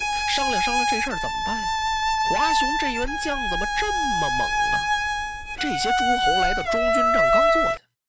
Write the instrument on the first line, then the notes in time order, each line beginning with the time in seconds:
violin
0.00 G#5
1.11 A5
3.07 G#5
5.58 F#5
6.65 E5